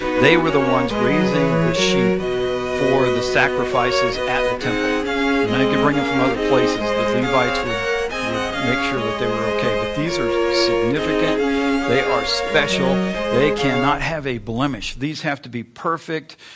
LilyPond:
<<
  \new Staff \with { instrumentName = "violin" } { \time 4/4 \tempo 4 = 137 b'4 cis''4 dis''4 cis''4~ | cis''4 dis''2.~ | dis''8 cis''4 dis''4 fis''4 f''8~ | f''8 dis''4 f''4 dis''4.~ |
dis''8 f''4 fis''4 gis''8 fis''8 f''8~ | f''8 dis''2~ dis''8 cis''4~ | cis''4 dis''4 f''2~ | f''4 dis''2 f''4 | }
  \new Staff \with { instrumentName = "violin" } { \time 4/4 fis'2 b'2 | ais'4 b'2.~ | b'8 cis''4 b'4 gis'4.~ | gis'2 g'8 gis'4 c''8~ |
c''8 cis''2 dis''4. | cis''4 c''2 ais'4~ | ais'4 gis'2 cis''4~ | cis''2 c''4 cis''4 | }
  \new Staff \with { instrumentName = "viola" } { \time 4/4 dis'4 cis'4 gis'2 | fis'1~ | fis'2~ fis'8 dis'4 cis'8~ | cis'8 c'4 cis'4 dis'4 gis'8~ |
gis'4. ais'4 gis'4.~ | gis'2. f'4~ | f'4 dis'4 cis'4 gis'4 | ais'2 gis'2 | }
  \new Staff \with { instrumentName = "cello" } { \time 4/4 b4 ais4 gis8 fis8 e4 | fis4 b,2~ b,8 b8~ | b8 ais4 b4 c'4 cis'8~ | cis'8 gis4 ais4 c'4 gis8~ |
gis8 cis'8 c'8 ais4 c'4 cis'8~ | cis'8 gis2~ gis8 ais4~ | ais4 c'4 cis'4. c'8 | ais8 gis8 fis4 gis4 cis4 | }
>>